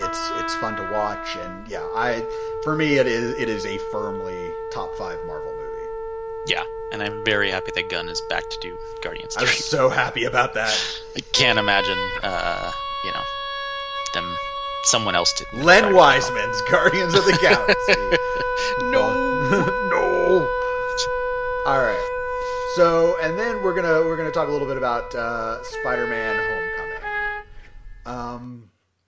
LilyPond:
\new Staff \with { instrumentName = "oboe" } { \time 4/4 \tempo 4 = 70 e'2 a'2~ | a'1~ | a'1~ | a'4~ a'16 b'4 cis''4.~ cis''16~ |
cis''2~ cis''16 b'4.~ b'16~ | b'1~ | b'1~ | b'2 a'4. gis'8 | }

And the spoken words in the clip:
It's it's fun to watch, and yeah, I for me it is it is a firmly top five Marvel movie. Yeah, and I'm very happy that Gunn is back to do Guardians. 3. I'm so happy about that. I can't imagine, uh, you know, them someone else to Len Wiseman's Guardians of the Galaxy. no, no. All right. So, and then we're gonna we're gonna talk a little bit about uh, Spider-Man: Homecoming, um,